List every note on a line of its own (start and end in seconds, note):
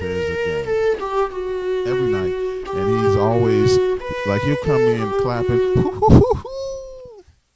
0.00 0.65 A#4
0.65 0.98 A4
0.99 1.30 G4
1.30 2.63 F#4
2.65 3.31 G4
3.31 3.97 F#4
4.00 4.64 B4
4.64 4.97 A4
4.98 5.32 G4
5.34 6.01 F#4